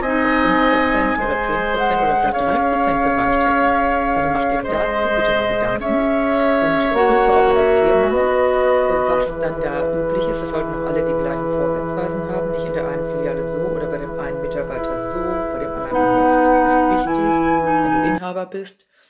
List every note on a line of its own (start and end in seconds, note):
0.00 1.15 C4
0.00 1.19 D#4
0.00 1.17 D#5
0.00 1.75 G#5
1.16 2.32 G#3
1.16 6.94 G#4
1.16 2.32 C5
1.77 2.32 F#5
2.32 4.66 C#4
2.32 4.63 C#5
2.32 4.63 F5
4.63 5.79 G#3
4.63 5.78 C5
4.63 5.79 D#5
5.79 6.93 C#4
5.79 8.10 C#5
5.79 6.95 E5
6.93 8.08 A#3
6.93 9.25 F#4
6.93 7.53 F#5
7.53 8.11 E5
8.09 9.25 B3
8.09 18.18 B4
8.09 9.24 D#5
9.24 14.73 E3
9.24 15.88 G#4
9.24 15.87 E5
14.75 15.88 E4
15.88 17.04 B3
15.88 17.03 D#4
15.88 17.06 F#5
17.03 18.18 E3
17.03 17.61 E4
17.03 18.18 G#5
17.63 18.18 D#4